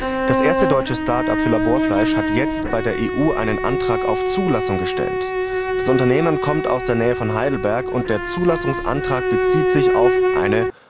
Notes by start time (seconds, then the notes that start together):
0.00 C4
0.85 D#4
2.67 F#4
8.06 F4
8.95 F#4